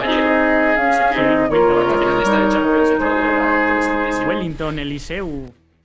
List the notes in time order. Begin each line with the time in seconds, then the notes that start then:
0.00 C4 D#4 G#4 D#5
0.76 C#4 F5
1.10 C4 D#4 D#5
1.49 A#3 F4 A#4 C#5
1.89 G#3
2.23 G3 D#4
2.62 D#3
2.98 G#3 G#4 C5